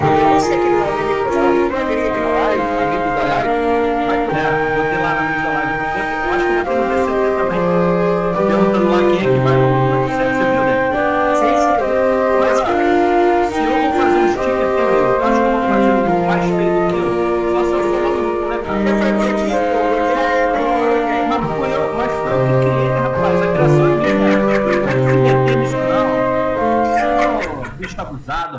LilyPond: <<
  \new Staff \with { instrumentName = "flute" } { \time 4/4 \tempo 4 = 70 ais'2 dis''4 f''4~ | f''4 g''2~ g''8. f''16~ | f''16 dis''8 d''2 c''4 g''16~ | g''4~ g''16 f''8 dis''4 f''4 g''16~ |
g''8. dis''4 f''4. dis''8 d''16~ | d''4.~ d''16 dis''4 f''4~ f''16~ | f''4 dis''2 d''4~ | d''4 c''4 dis''4 f''4 | }
  \new Staff \with { instrumentName = "flute" } { \time 4/4 g'8 gis'8 ais'4 c''2 | ais'2.~ ais'8. c''16~ | c''4.~ c''16 b'4 g'4 c''16~ | c''8. d''4 c''4 ais'4~ ais'16~ |
ais'8. c''2 ais'8 a'8 ais'16~ | ais'2~ ais'8. c''4~ c''16 | ais'2 c''4. b'16 gis'16 | b'4 g'4 c''4. d''8 | }
  \new Staff \with { instrumentName = "viola" } { \time 4/4 dis'8 f'8 g'8 f'8 dis'2 | d'4 dis'2~ dis'16 f'8 g'16~ | g'8. gis'4 g'8 f'8 dis'4~ dis'16~ | dis'8. d'4 g'4 f'4 dis'16~ |
dis'16 f'8 g'4 c'4 f'4~ f'16~ | f'4.~ f'16 dis'2~ dis'16 | d'4 g'2 gis'8 f'8 | d'8 g'16 f'16 dis'2~ dis'8 d'8 | }
  \new Staff \with { instrumentName = "double bass" } { \time 4/4 dis4 dis'8 cis'8 c'8 ais8 gis4 | ais4 dis4.~ dis16 dis'4 c'16~ | c'8. f4 g4 c4 c'16~ | c'8. b4 c'4 d'4 dis'16~ |
dis'16 d'8 c'8 ais8 a8 g8 f4 ais16~ | ais8. gis4 g4 gis4~ gis16 | ais4 dis4 c4 f8 d8 | g4 c4 c'4 a8 b8 | }
>>